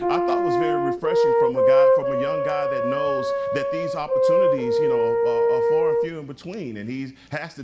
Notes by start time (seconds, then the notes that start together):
0.00 F4
1.02 A#4
1.54 C5
2.00 C#5
4.07 C5
4.57 A#4